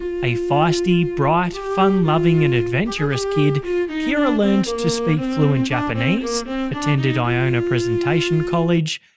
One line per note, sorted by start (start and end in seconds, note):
0.00 1.53 F4
1.53 2.04 G4
2.04 2.81 F4
2.86 2.97 G4
2.97 3.10 G#4
3.11 3.63 G4
3.63 3.88 F4
3.88 4.14 D#4
4.14 4.40 D4
4.41 4.66 C4
4.66 5.17 A#3
5.17 5.69 C4
5.69 5.93 D4
5.93 6.19 C4
6.22 6.46 A#3
6.46 6.72 C4
6.73 6.98 D4
6.98 7.24 D#4
7.24 8.78 F4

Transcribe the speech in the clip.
A feisty, bright, fun loving, and adventurous kid, Ciara learned to speak fluent Japanese, attended Iona Presentation College,